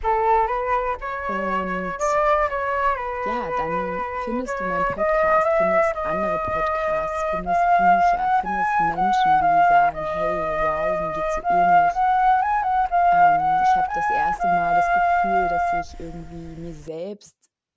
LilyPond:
\new Staff \with { instrumentName = "flute" } { \time 4/4 \tempo 4 = 121 a'4 b'4 cis''2 | d''4 cis''4 b'2~ | b'4 cis''4 dis''4 e''4 | dis''2. f''4~ |
f''8 fis''8 gis''4 fis''4 f''4 | dis''2. f''4 | fis''4 gis''8 fis''8 f''4 fis''4 | gis''4 f''2. | }